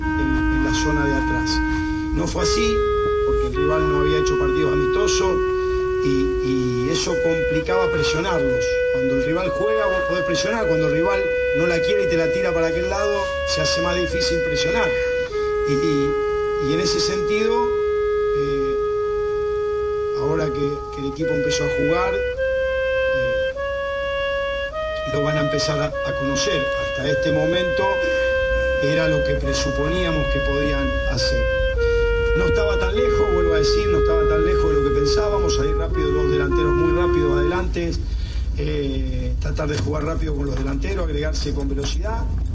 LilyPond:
\new Staff \with { instrumentName = "clarinet" } { \time 4/4 \tempo 4 = 51 dis'2 gis'4 fis'4~ | fis'2 b'8 ais'8 b'4 | cis''4 b'2 cis''4 | b'4 gis'2.~ |
gis'2 b'4 c''4 | cis''4 dis''4 cis''4 c''4~ | c''4 cis''4. c''8 ais'4 | gis'2~ gis'8 fis'8 f'4 | }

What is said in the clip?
en, la zona de atrás. No fue así, porque el rival no había hecho partidos amistosos y, eso complicaba presionarlos. Cuando el rival juega vos podés presionar, cuando el rival no la quiere y te la tira para aquel lado, se hace más difícil presionar. Y, en ese sentido, eh, ahora que, que el equipo empezó a jugar, eh, lo van a empezar a, conocer. Hasta este momento era lo que presuponíamos que podían hacer. No estaba tan lejos, vuelvo a decir, no estaba tan lejos de lo que pensábamos, salir rápido, dos delanteros muy rápidos adelante, eh, tratar de jugar rápido con los delanteros, agregarse con velocidad